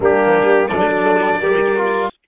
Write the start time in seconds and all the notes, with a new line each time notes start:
0.00 G3 A#3 D4 G4
0.68 F#3 D4 A4 D5
1.40 G3 G4 A#4
1.77 F4